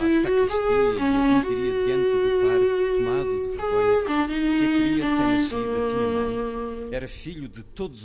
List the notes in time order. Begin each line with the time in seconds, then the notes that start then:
0.00 E4
0.24 F#4
0.49 G#4
0.97 C#4
1.43 F#4
3.58 G#4
4.07 D4
4.28 D#4
5.01 D4
5.51 A#3